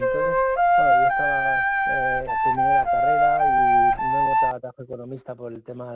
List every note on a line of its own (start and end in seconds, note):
0.00 0.56 C5
0.56 1.09 F5
1.09 2.23 G5
2.27 2.55 A5
2.56 2.84 G5
2.84 3.38 F5
3.38 3.94 G5
3.97 4.51 A5